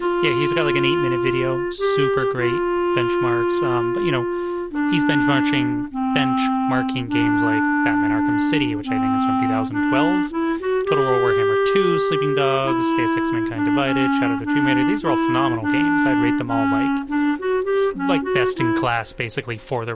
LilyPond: \new Staff \with { instrumentName = "clarinet" } { \time 4/4 \tempo 4 = 102 f'2. g'4 | f'1 | d'2 c'2 | d'2. c'4~ |
c'8 d'4 e'8 fis'8 g'4.~ | g'4. e'4. d'8 cis'8~ | cis'8 d'4 e'4 d'4. | cis'4 d'8 fis'8 g'8 cis'8 fis'8 e'8 | }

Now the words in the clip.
Yeah, he's got like an eight minute video, super great benchmarks. Um, but you know, he's benchmarking benchmarking games like Batman Arkham City, which I think is from 2012, Total War Warhammer 2, Sleeping Dogs, Deus Ex Mankind Divided, Shadow of the Tomb Raider. These are all phenomenal games. I'd rate them all like like best in class basically for their